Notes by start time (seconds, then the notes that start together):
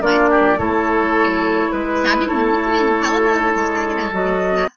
0.00 A#3 D4 F4 D5
0.29 G4
0.56 A3 E4 A4 C#5
1.71 G#3 B4
2.27 A3 A4 C#5
3.54 G#3
4.12 F#3 F#4 D#5